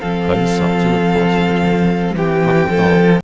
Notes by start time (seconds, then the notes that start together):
0.00 F3 C4 A4 F5
2.13 E3 G4 G5
2.69 F3 A4